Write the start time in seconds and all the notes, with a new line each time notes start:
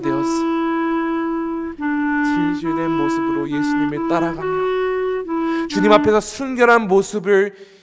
0.00 E4
1.78 D4
2.61 E4
3.48 D4
3.92 E4
4.38 F#4
5.24 E4
5.68 D4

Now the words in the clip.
되었어. 진실된 모습으로 예수님을 따라가며 주님 앞에서 순결한 모습을